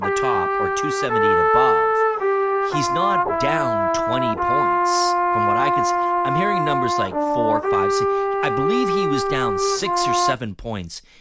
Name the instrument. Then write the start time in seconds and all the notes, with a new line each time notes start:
trombone
0.02 G4
1.09 A4
2.20 G4
2.72 F4
3.28 E4
4.37 F4
7.11 D4
7.62 G4
9.81 F4